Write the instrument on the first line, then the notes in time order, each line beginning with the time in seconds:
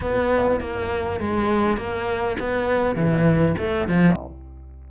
cello
0.01 B3
0.60 A#3
1.19 G#3
1.77 A#3
2.39 B3
2.95 E3
3.58 A3
3.87 F3